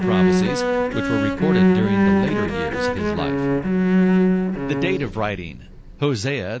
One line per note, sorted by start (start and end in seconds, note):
0.00 0.45 F#3
0.45 0.91 B3
0.92 1.37 C#4
1.39 1.82 F#3
1.82 2.27 G3
2.29 2.48 G#3
2.48 2.71 A#3
2.73 2.96 B3
2.97 3.17 G#3
3.17 3.62 C#3
3.63 4.54 F#3
4.55 5.01 C#3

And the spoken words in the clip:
prophecies which were recorded during the later years of his life. The date of writing. Hosea,